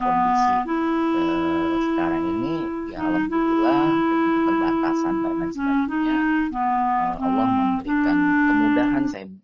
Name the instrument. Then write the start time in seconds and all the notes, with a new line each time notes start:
clarinet
0.00 B3
0.65 E4
2.96 D#4
3.28 E4
5.54 C#4
5.87 D#4
6.50 B3
7.17 C4
7.85 D4